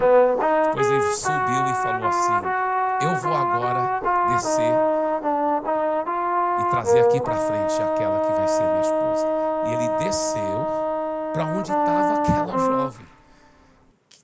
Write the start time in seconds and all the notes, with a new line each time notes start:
0.00 B3
0.41 D#4
0.77 G#4
1.24 F#4
2.02 F4
2.43 F#4
3.23 F4
3.61 F#4
4.04 F4
4.43 D#4
5.22 D4
5.65 D#4
6.05 F4
6.83 A#3
7.26 D#4
11.67 D4
12.51 C4